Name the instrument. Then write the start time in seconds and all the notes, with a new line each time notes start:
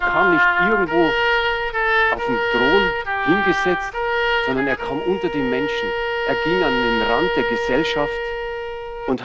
oboe
0.00 F4
0.87 A#4
1.73 A4
2.18 A#4
3.05 G4
3.93 A#4
4.56 G#4
4.77 A#4